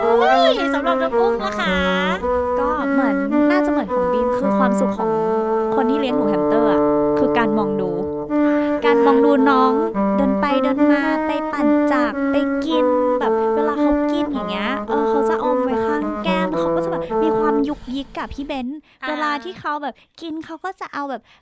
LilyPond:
\new Staff \with { instrumentName = "bassoon" } { \time 4/4 \tempo 4 = 109 ais8 c'8 cis'8 c'8 ais8 gis8 fis4 | b4 cis'4 d'4 b4 | g4 a2 d4~ | d2. d'4 |
ais4 a4 g4 c'8 d'8 | dis'4 d'4 cis'4 b4 | a4 d'4 gis4 a4 | b8 a8 gis8 fis8 e4 a4 | }